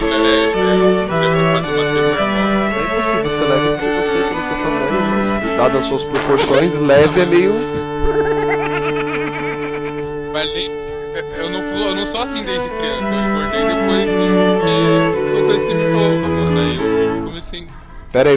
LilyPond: <<
  \new Staff \with { instrumentName = "violin" } { \time 4/4 \tempo 4 = 111 cis''4 d''4 e''4 fis''4 | e''2 fis''2~ | fis''4 e''2 fis''4~ | fis''1~ |
fis''1~ | fis''1 | e''2 d''4 cis''4 | b'2. a'4 | }
  \new Staff \with { instrumentName = "violin" } { \time 4/4 a'2 b'8 cis''8 d''4~ | d''4 cis''4 d''4 a'4 | b'2 a'2~ | a'1~ |
a'1~ | a'2. b'4~ | b'4 a'2.~ | a'2 gis'4 e'4 | }
  \new Staff \with { instrumentName = "viola" } { \time 4/4 e'4 fis'4 g'4 a'4 | b'4 a'2 d'4~ | d'2 cis'4 d'4~ | d'1~ |
d'1~ | d'1~ | d'4 cis'4 d'4 e'4 | fis'4 e'4. d'8 cis'4 | }
  \new Staff \with { instrumentName = "cello" } { \time 4/4 a4 fis4 e4 d4 | g4 a4 d4 d'8 cis'8 | b8 a8 g4 a4 d4~ | d1~ |
d1~ | d4 d'4. cis'8 b8 a8 | g4 a8 g8 fis4 e4 | d4 e4 e,4 a,4 | }
>>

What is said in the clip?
leve. Um dia que eu quase matei o meu irmão. É impossível ser leve porque você, pelo seu tamanho, né? Dado as suas proporções, leve é meio. Mas nem. Eu não, eu não sou assim desde criança. Eu engordei depois de, de que eu conheci minha roupa, mano. Aí eu comecei. Peraí,